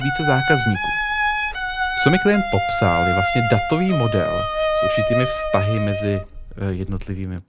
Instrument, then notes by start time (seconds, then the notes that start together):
violin
0.00 F#5
0.74 G#5
1.54 F#5
2.33 F5
3.89 D#5